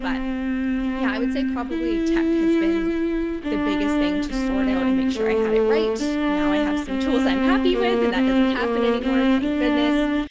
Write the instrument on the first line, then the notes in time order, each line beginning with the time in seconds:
viola
0.00 C4
1.70 E4
3.43 D4
4.29 C4
5.15 A3
5.99 D4
6.87 C4
7.73 A#3
8.13 C4
8.58 A#3
9.02 C4
9.41 D4